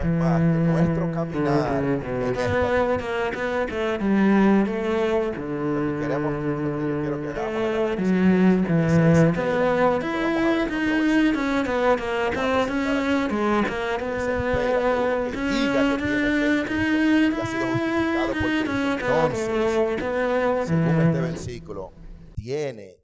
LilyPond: \new Staff \with { instrumentName = "cello" } { \time 4/4 \tempo 4 = 90 e2 d8 cis8 b,8 b8~ | b8 ais8 b8 a8 g4 a4 | d2. a4 | fis4 e4 b4 e'4 |
dis'4 cis'8 b8 ais8 c'8 cis'4 | gis8 ais8 b2 cis'4 | d'4 dis'4 e'4. dis'8 | cis'8 b8 a4 b4 e4 | }